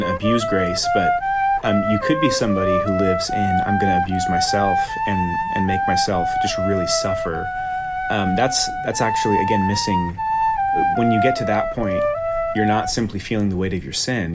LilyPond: \new Staff \with { instrumentName = "flute" } { \time 4/4 \tempo 4 = 148 c''8 d''8 e''4 f''4 g''4 | e''4 c''4 d''4 e''4 | fis''4 g''4 fis''4 g''4 | a''2 g''4 fis''4 |
e''2 fis''2~ | fis''2 a''2 | ais''4 a''4 g''4 f''4 | e''4 d''4 e''4 fis''4 | }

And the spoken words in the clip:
to abuse grace, but um, you could be somebody who lives in I'm going to abuse myself and and make myself just really suffer. Um, that's that's actually again missing. When you get to that point, you're not simply feeling the weight of your sin.